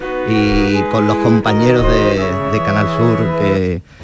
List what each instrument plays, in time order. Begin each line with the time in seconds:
0.00 cello B3, viola D#4, saxophone F#4, clarinet B4
0.38 cello A#3
0.71 cello G#3, saxophone G#4
1.06 viola E4
1.42 cello D#3, viola F#4, saxophone A#4, clarinet D#5
1.81 saxophone C5
2.16 cello C#3, viola G#4, saxophone C#5, clarinet E5
2.53 cello E3
3.25 saxophone B4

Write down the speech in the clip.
y con los compañeros de, de Canal Sur, que,